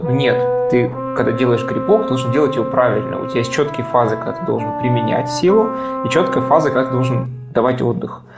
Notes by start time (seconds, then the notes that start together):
0.00 B3
0.93 C4
3.63 E4
4.57 D4
5.45 C4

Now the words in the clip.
Ну нет, ты, когда делаешь грибок, ты должен делать его правильно. У тебя есть четкие фазы, когда ты должен применять силу, и четкая фаза, когда ты должен давать отдых.